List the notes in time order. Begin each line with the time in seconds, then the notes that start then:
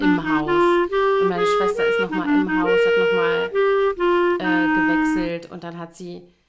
0.00 D4
0.22 D#4
0.45 F4
0.89 G4
1.34 G#4
1.74 A#4
2.09 D#4
2.23 D4
2.45 D#4
2.64 A#4
3.51 G4
3.96 F4
4.40 D#4